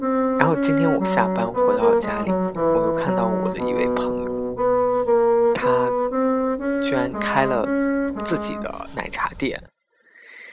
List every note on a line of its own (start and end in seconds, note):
0.00 0.51 C4
0.51 0.99 C#4
0.99 1.50 F#3
1.53 1.78 B3
1.79 2.01 A#3
2.01 2.25 G#3
2.25 2.51 F#3
2.54 3.05 E3
3.05 3.56 F#3
3.56 4.56 B2
4.56 5.05 B3
5.05 5.55 A#3
5.59 6.10 B3
6.10 6.58 C4
6.58 7.09 C#4
7.12 7.61 G#3
7.61 8.12 C#4
8.14 8.65 G#3